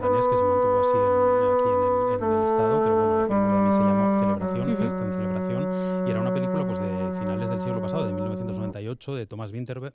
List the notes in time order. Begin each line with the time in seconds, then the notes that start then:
0.00 B3
2.19 A3
3.28 G3
4.39 F#3